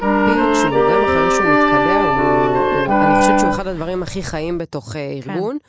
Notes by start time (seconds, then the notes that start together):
0.00 G3 D4 A#4 A#5
0.36 A3 C5
0.71 A#3 G4 D5
1.05 C4
1.43 D4 A5
2.13 D3 F#4
2.53 C5
2.85 G3 D4 B4 G5